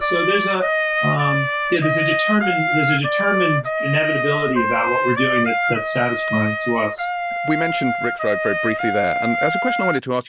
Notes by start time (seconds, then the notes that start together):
0.00 D5
0.61 D#5
1.17 D5
1.81 D#5
2.40 F5
3.03 D5
3.64 D#5
4.55 C5
5.16 D5
5.45 F5
5.75 D#5
6.98 F5
8.18 D#5
8.78 F5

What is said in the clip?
So there's a, um, yeah, there's a determined, there's a determined inevitability about what we're doing that, that's satisfying to us. We mentioned Rix Road very briefly there, and as a question I wanted to ask